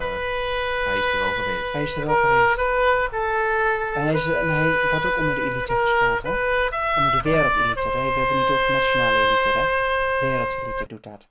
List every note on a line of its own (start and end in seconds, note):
0.00 2.06 B4
2.07 2.57 A#4
2.57 3.08 B4
3.12 4.13 A4
4.13 5.68 B4
5.68 6.20 A#4
6.24 6.71 B4
6.71 7.23 E5
7.24 7.76 D5
7.76 10.86 C5